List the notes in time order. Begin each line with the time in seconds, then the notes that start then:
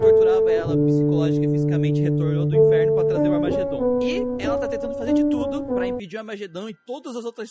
0.00 A3
0.66 D3
2.51 A3
3.14 D4
3.49 C#4
3.78 B3
4.43 C#4
5.06 D4
5.36 C#4
5.68 B3